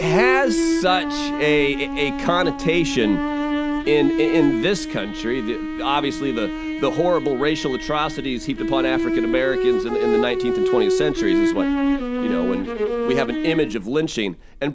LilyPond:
\new Staff \with { instrumentName = "viola" } { \time 4/4 \tempo 4 = 140 fis'4 e'4 d'2 | cis'2. d'4~ | d'4 e'2 dis'4~ | dis'1~ |
dis'1 | e'2 fis'4 gis'4 | fis'2 e'4 cis'4 | b4. ais16 gis16 ais4 dis'4 | }